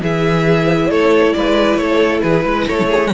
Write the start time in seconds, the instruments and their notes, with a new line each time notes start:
0.00 cello E3, viola E4, violin G#4 E5
0.89 cello A3, violin A4 C#5
1.33 cello G#3, violin B4 D5
1.76 cello A3, violin A4 C#5
2.20 cello E3, violin G#4 B4
2.44 cello G#3, violin B4
2.67 cello A3, violin A4 C#5
2.88 violin G#4